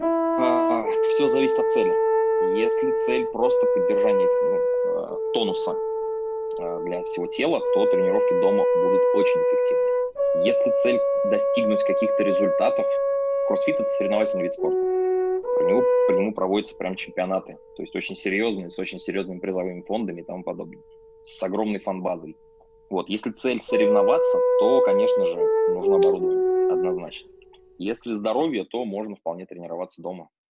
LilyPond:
\new Staff \with { instrumentName = "horn" } { \time 4/4 \tempo 4 = 71 e'4 a'2. | b'2 a'2~ | a'4 b'2. | cis''1~ |
cis''4~ cis''16 fis'4 b'4 a'8.~ | a'1~ | a'1 | b'2 a'8 g'8 fis'4 | }